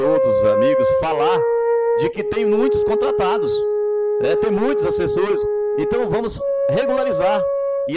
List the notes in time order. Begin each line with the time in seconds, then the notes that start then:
0.00 C5
1.08 A#4
2.15 G#4
6.37 C#5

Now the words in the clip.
outros amigos falar de que tem muitos contratados, é, tem muitos assessores, então vamos regularizar. E